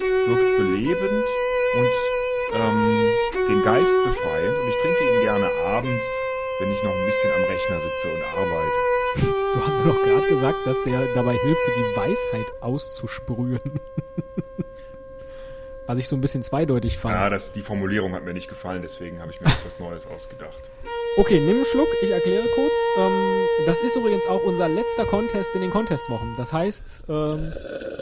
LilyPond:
\new Staff \with { instrumentName = "violin" } { \time 4/4 \tempo 4 = 72 fis'4 b'2 ais'4 | fis'4 b'2 c''4~ | c''2 b'4 g'4~ | g'4 b'2 c''4~ |
c''1~ | c''1~ | c''4 ais'2.~ | ais'1 | }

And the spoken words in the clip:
wirkt belebend und ähm, den Geist befreiend. Und ich trinke ihn gerne abends, wenn ich noch ein bisschen am Rechner sitze und arbeite. Du hast mir doch gerade gesagt, dass der dabei hilft, die Weisheit auszusprühen. Was ich so ein bisschen zweideutig fand. Ja, das, die Formulierung hat mir nicht gefallen, deswegen habe ich mir etwas Neues ausgedacht. Okay, nimm einen Schluck, ich erkläre kurz. Ähm, das ist übrigens auch unser letzter Contest in den Contestwochen. Das heißt, ähm,